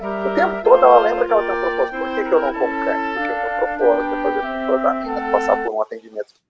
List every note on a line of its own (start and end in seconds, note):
0.00 0.62 G3
0.00 0.62 G4
0.00 0.64 A#4
0.00 0.63 E5
0.62 1.25 A3
0.62 1.88 F4
0.62 1.27 C5
0.62 1.26 F5
1.27 1.90 A#3
1.27 1.91 D5
1.27 2.53 G5
1.90 2.53 C4
1.90 3.17 E4
1.90 2.24 C5
2.24 2.52 A#4
2.52 3.17 C#4
2.52 3.78 A4
2.52 3.15 A5
3.15 3.80 D4
3.15 4.40 D4
3.15 3.78 F5
3.79 4.43 B3
3.79 5.05 G4
3.79 4.42 G5
4.40 5.66 C4
4.40 5.03 C4
4.40 5.05 E5
5.03 5.66 A3
5.03 5.68 A4
5.03 5.68 F#5